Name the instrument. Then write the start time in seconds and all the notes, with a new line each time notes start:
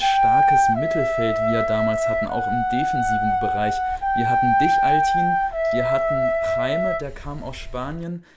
flute
0.00 G5
0.75 E5
2.28 F#5
4.00 G5
5.51 E5